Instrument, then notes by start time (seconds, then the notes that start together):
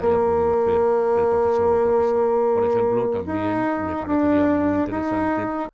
bassoon
0.00 A#3
3.26 D#4
4.06 D4
4.90 D#4